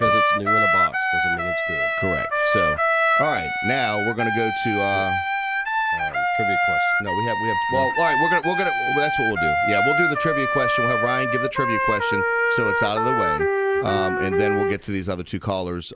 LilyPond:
\new Staff \with { instrumentName = "trumpet" } { \time 4/4 \tempo 4 = 130 d''4 e''4 fis''4 e''4~ | e''4 d''4 e''4 fis''4~ | fis''4 g''2.~ | g''16 a''8. g''16 f''2 ais''8.~ |
ais''4~ ais''16 a''4 g''4.~ g''16~ | g''16 f''4.~ f''16 d''2~ | d''4 c''4 ais'2 | a'4 g'4 fis'4 g'4 | }